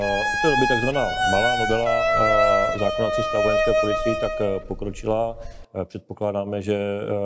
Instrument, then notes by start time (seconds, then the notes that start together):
violin
0.00 G#5
0.94 F#5
1.85 E5
2.77 D#5